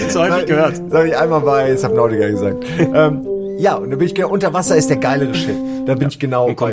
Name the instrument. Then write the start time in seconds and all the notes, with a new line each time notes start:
tuba
0.00 C4
0.45 F3
0.90 A#3
1.38 A3
1.64 G3
1.86 A3
2.32 B3
2.78 C4
3.24 G3
4.65 C4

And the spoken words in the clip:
so häufig sag- gehört. Das habe ich einmal bei Subnautica gesagt. ähm, ja, und da bin ich genau, unter Wasser ist der geilere Shit. Da bin ich genau Und bei euch.